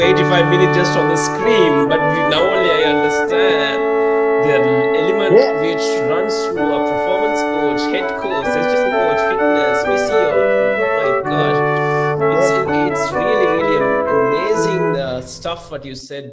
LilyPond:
<<
  \new Staff \with { instrumentName = "trumpet" } { \time 4/4 \tempo 4 = 128 d''2. cis''4 | d''4 e''4 fis''4 e''4~ | e''1~ | e''2 fis''2~ |
fis''4. g''16 a''16 g''2 | fis''4 g''8 fis''8 e''2 | d''2 e''4 fis''8 e''8 | d''4 e''8 d''8 c''4 b'4 | }
  \new Staff \with { instrumentName = "horn" } { \time 4/4 a'1~ | a'8. gis'16 a'2.~ | a'1~ | a'1~ |
a'2 d''4 e''4 | d''2. cis''4 | a'1 | b'2~ b'8 a'4 gis'8 | }
  \new Staff \with { instrumentName = "trombone" } { \time 4/4 fis'2. e'4 | d'4 e'4 d'4 cis'4~ | cis'1~ | cis'2 d'2~ |
d'4 e'4 b'4 a'4~ | a'4 g'8 a'8 b'4 a'8 g'8 | fis'2 cis'4 d'8 e'8 | fis'4 e'2. | }
  \new Staff \with { instrumentName = "tuba" } { \time 4/4 d2. a4 | b4 cis'4 d'4 a4~ | a1~ | a2 d'2~ |
d'4 cis'4 b4 cis'4 | d'8 cis'8 b8 a8 g4 a4 | d2 a4 d'8 cis'8 | b8 a8 gis4 a4 e4 | }
>>